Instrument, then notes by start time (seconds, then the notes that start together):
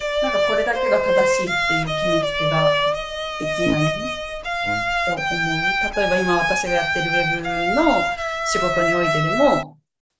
violin
0.00 D5
0.73 C5
1.46 F5
1.86 D#5
2.23 D5
2.94 D#5
4.44 F5
5.16 G5
5.93 G#5
6.66 G5
7.43 F5
8.17 E5